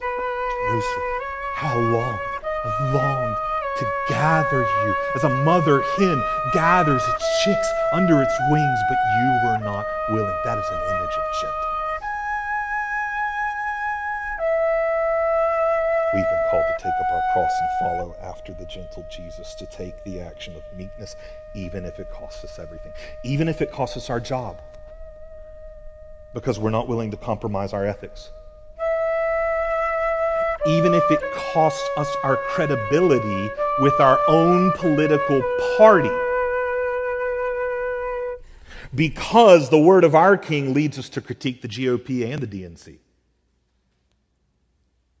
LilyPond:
\new Staff \with { instrumentName = "flute" } { \time 4/4 \tempo 4 = 50 b'4 cis''4 dis''4 cis''4~ | cis''4 dis''4 e''4 fis''4 | dis''2 gis''2 | e''2 fis''4 dis''4~ |
dis''1~ | dis''1 | e''4. d''8 cis''2 | d''4 cis''8 b'2~ b'8 | }